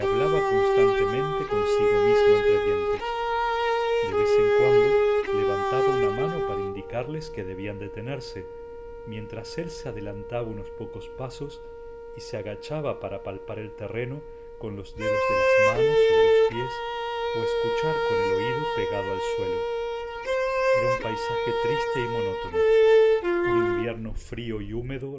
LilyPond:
\new Staff \with { instrumentName = "violin" } { \time 4/4 \tempo 4 = 80 g'2 gis'2 | ais'4. gis'4. g'4~ | g'4 ais'2.~ | ais'1~ |
ais'1 | c''4 a'4 ais'2~ | ais'2. c''4 | ais'2 a'4 f'4 | }